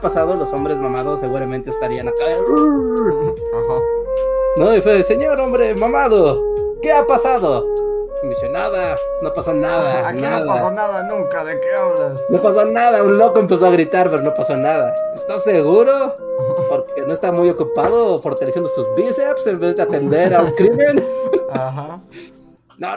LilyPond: \new Staff \with { instrumentName = "horn" } { \time 4/4 \tempo 4 = 89 g'2~ g'8 a'8 ais'4 | a'4 ais'4 c''4 cis''4 | c''8 ais'8 gis'4 ais'4 gis'4 | cis''2 c''4 cis''8 dis''8 |
d''16 f''16 cis''8 c''4 cis''4 c''4 | ais'8 cis''8 dis''4. cis''4. | c''4 cis''8 c''8 ais'4 c''4~ | c''4 gis'4 ais'4 c''4 | }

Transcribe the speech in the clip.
pasado, los hombres mamados seguramente estarían acá Ajá. No, y fue de, señor hombre mamado, ¿qué ha pasado? Me dice, nada, no pasó nada. Aquí no pasó nada nunca, ¿de qué hablas? No pasó nada, un loco empezó a gritar, pero no pasó nada. ¿Estás seguro? Porque no está muy ocupado fortaleciendo sus bíceps en vez de atender a un crimen. Ajá. No,